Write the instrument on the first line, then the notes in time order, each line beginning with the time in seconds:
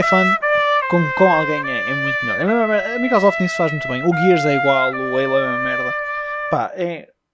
trumpet
0.00 E5
0.41 D5
0.81 C5
1.63 D5
2.47 E5
4.11 F5
4.92 D5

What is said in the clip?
é fun, com, com alguém é, é muito melhor. É a Microsoft nisso faz muito bem. O Gears é igual, o Halo é uma merda. Pá, é,